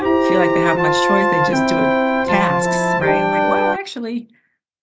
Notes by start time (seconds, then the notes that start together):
0.00 E4 G4 C5 A#5
0.76 F4 A5
1.51 C4 E4 G5
2.26 F3 F4 A5
2.64 E4
3.00 G3 D4 G5
3.38 B4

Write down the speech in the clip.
feel like they have much choice. They just do it tasks, right? I'm like, well, actually,